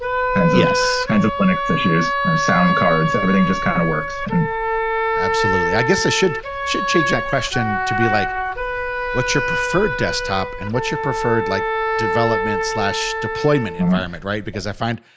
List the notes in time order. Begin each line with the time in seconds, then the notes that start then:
0.00 B4
1.07 C#5
4.29 A4
6.43 C#5
7.50 F#4
8.56 B4
10.72 A4